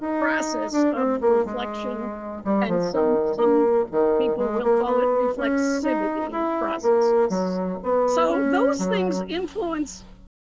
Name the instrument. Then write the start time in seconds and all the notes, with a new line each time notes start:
bassoon
0.00 D#4
0.71 D4
0.94 C4
1.20 A#3
1.45 G#3
2.44 G3
2.67 F3
2.92 D#3
3.36 A#3
3.91 D#3
4.37 G#3
4.62 A#3
4.85 B3
5.37 C#4
5.82 D#4
6.31 E4
6.82 A#3
7.29 F#3
7.82 B3
8.28 C#4
8.78 F#3